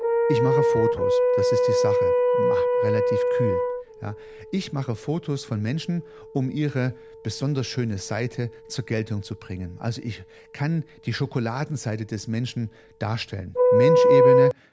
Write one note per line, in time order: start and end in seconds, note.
0.00 0.97 A#4
0.97 3.86 B4
3.86 13.54 A4
13.55 14.51 B4